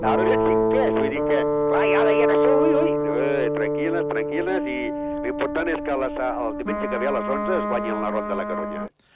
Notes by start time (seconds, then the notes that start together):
0.00 A2
1.13 D3
4.44 D4
6.65 G#3